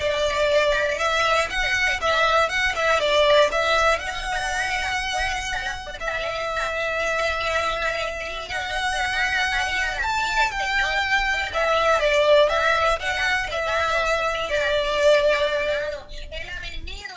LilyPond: \new Staff \with { instrumentName = "violin" } { \time 4/4 \tempo 4 = 120 d''2 e''4 fis''4 | e''4 fis''8 e''8 d''4 e''4 | fis''1 | e''1~ |
e''4 fis''2. | a''4 g''2 e''4 | d''4 e''4 fis''4 e''4~ | e''4 d''2. | }